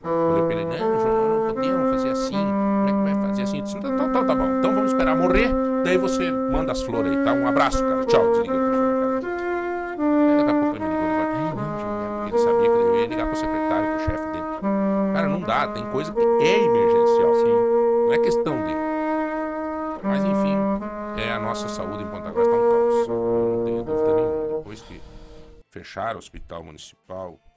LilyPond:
\new Staff \with { instrumentName = "bassoon" } { \time 4/4 \tempo 4 = 78 e4 a4 c'4 g4~ | g4 c'2.~ | c'4 cis'4 c'8 ais8 c'4 | f'4 d'4 dis'4 gis4 |
ais4 dis'2 g4 | gis4 ais2. | dis'2 g4 gis4~ | gis4 ais4 ais,4 dis4 | }